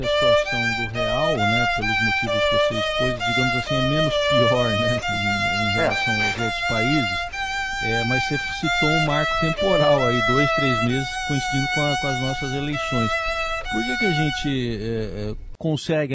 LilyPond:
\new Staff \with { instrumentName = "violin" } { \time 4/4 \tempo 4 = 132 d''4 g''4 dis''4 f''4 | g''4 d''4 dis''4 f''4 | dis''4 d''4 dis''4 f''4~ | f''4 g''4 f''2 |
g''2. f''4 | e''4 d''4 e''2 | fis''1 | e''2 fis''2 | }